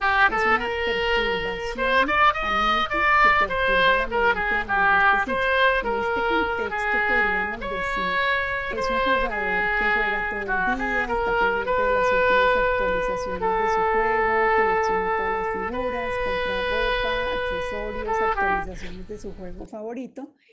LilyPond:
\new Staff \with { instrumentName = "oboe" } { \time 4/4 \tempo 4 = 103 g'8 a'8 ais'2 c''8 d''8 | dis''4 d''4 c''4 ais'8 gis'8 | g'4 c''4 ais'4. gis'8~ | gis'4 cis''2 c''4 |
gis'2 fis'8 gis'8 ais'4 | b'2. a'4~ | a'2. b'4~ | b'2. a'8 g'8 | }